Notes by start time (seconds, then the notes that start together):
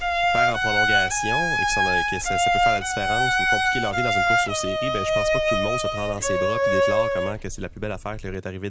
0.00 F5
0.54 F#5
1.10 G#5
2.24 F5
2.80 F#5
3.92 F5
4.48 D#5
6.22 C#5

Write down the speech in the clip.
perd en prolongation et que, ça, peut faire la différence ou compliquer leur vie dans une course aux séries, ben je pense pas que tout le monde se prend dans ses bras puis déclare comment que c'est la plus belle affaire qui leur est arrivée